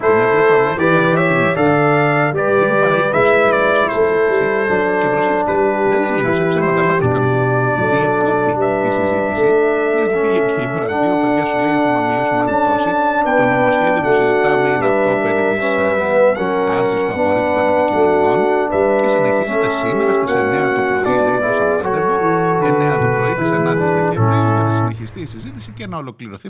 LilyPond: <<
  \new Staff \with { instrumentName = "trumpet" } { \time 4/4 \tempo 4 = 77 c''4 d''8 e''8 f''4 d''4 | e''8 d''8 c''2 b'4~ | b'8 c''8 d''2 e''4~ | e''2 fis''2 |
a''4 g''4 fis''4 e''4~ | e''4 fis''2. | e''2 fis''4 d''4 | cis''4 b'2 a'4 | }
  \new Staff \with { instrumentName = "horn" } { \time 4/4 a'4 b'8 cis''8 d''4 b'4~ | b'4 a'2 g'4~ | g'2 a'4 b'4 | a'1~ |
a'4 b'4 fis'4 b'8 ais'8 | b'4 ais'4 b'4 fis'4 | b'4 a'8 g'8 fis'4. gis'8 | a'2 gis'4 e'4 | }
  \new Staff \with { instrumentName = "trombone" } { \time 4/4 e'4 g'4 a'4 g'4 | e'2 d'2 | e'4 d'2.~ | d'4 cis'4 d'2~ |
d'1 | cis'8 b8 cis'4 d'2~ | d'4 cis'2 d'8 e'8 | fis'2 e'8 d'8 cis'4 | }
  \new Staff \with { instrumentName = "tuba" } { \time 4/4 a4 e4 d4 g4 | gis4 a8 g8 fis4 g4 | e4 b,4 fis4 g4 | a2 d'2 |
cis'4 b4 a4 g4~ | g4 fis4 b4 a4 | g4 a4 ais4 b4 | fis8 e8 d8 b,8 e4 a,4 | }
>>